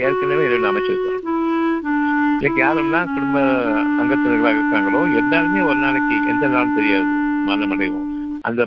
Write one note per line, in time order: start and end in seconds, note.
0.00 1.20 F#4
1.22 1.81 E4
1.81 2.41 D4
2.43 3.02 E4
3.02 3.62 C#4
3.62 8.42 D4